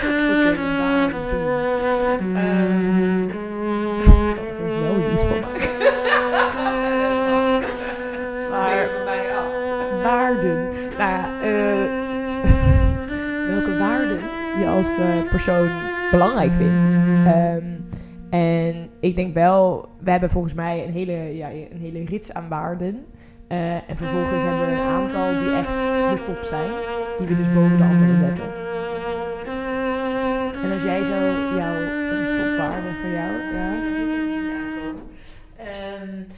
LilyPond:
\new Staff \with { instrumentName = "cello" } { \time 4/4 \tempo 4 = 55 d'8 cis'8 b4 fis4 gis4 | a4 b4 c'4 b4~ | b2 c'2 | d'4 e'4 f'4 f4 |
ais1~ | ais2 c'4 cis'8 c'8 | ais4 f4 ais4 c'4 | cis'4 d'4 dis'2 | }